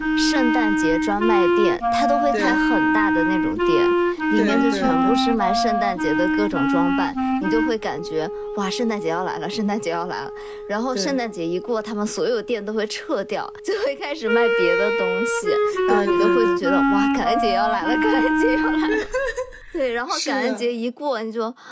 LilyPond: \new Staff \with { instrumentName = "clarinet" } { \time 4/4 \tempo 4 = 101 dis'2 f'4 ais4 | dis'2 f'4 dis'8 cis'8 | c'4 ais4 dis'4 cis'4 | c'8 dis'8 gis'2.~ |
gis'1~ | gis'1 | ais'2 gis'8 fis'8 f'4 | cis'4 ais4 dis'2 | }